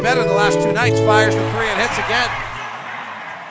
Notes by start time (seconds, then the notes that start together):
0.00 E4 G#4 B4
0.06 E3
0.42 D4
0.78 A2 C#4 E4 A4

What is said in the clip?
better the last two nights, fires the three and hits again.